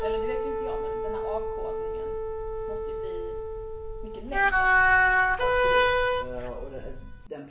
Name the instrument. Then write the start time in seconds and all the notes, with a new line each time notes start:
oboe
0.00 A4
4.31 G4
4.50 F#4
5.39 B4